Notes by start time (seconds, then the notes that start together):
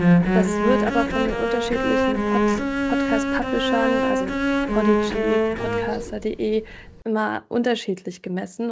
0.00 F3
0.25 F#3
0.45 G#3
0.88 C#4
1.11 C4
1.29 A#3
1.74 C4
2.15 G#3
2.57 C#4
3.42 C4
4.28 C#4
4.68 G#3
5.13 A3
5.57 A#3